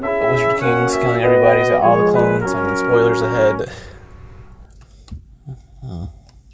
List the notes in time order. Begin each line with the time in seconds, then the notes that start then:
0.00 C#4 E4 G#4 E5
0.58 A#3 C#4 F#4 F#5
0.92 E5
1.21 B3 D#5
1.80 F3 G#3 G#4 C#5
2.14 B4
2.41 F#3 C#4 F#4 A#4